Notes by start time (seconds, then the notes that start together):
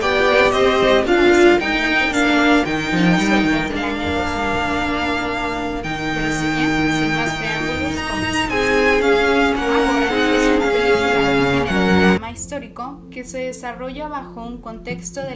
0.00 B3 G4 D5 G5
0.51 C4 C5 D#5
1.03 D4 F4 A#4 F5
1.59 D#4 G5
2.10 A#3 D4 F5
2.64 D#3 D#4 G5
2.92 F3
3.18 G3
3.44 D#3
3.70 A#3 D4 F5
5.83 D#3 D#4 G5
7.96 D#4 A#5
8.49 C4 G#4 G#5
9.00 C#4 F5
9.55 A#3 A#4 F#5
10.09 C4 D#4 G#4
10.59 C#4 F5
11.14 C#3
11.66 F#3 A#4 F#5